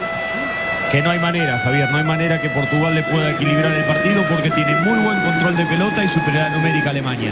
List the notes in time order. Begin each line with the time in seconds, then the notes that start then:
0.00 E5
1.37 F#5
2.04 E5
3.43 D#5
4.49 E5
4.82 F#5
5.54 G#5